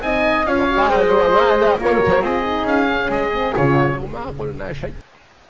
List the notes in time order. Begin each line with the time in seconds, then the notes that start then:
0.00 C4 D#4 D#5 G#5
0.44 C#4 F4 C#5 F5
0.68 F#4
0.87 G#3 G#4 C5 D#5
1.78 A#3 F4 A#4 C#5
1.99 F#4
2.19 C4 F4 G#4 D#5
2.42 D#4
2.63 C#4 F5
2.87 C#4
3.09 G#3 D#5
3.32 C4
3.54 C#3 F4 C#5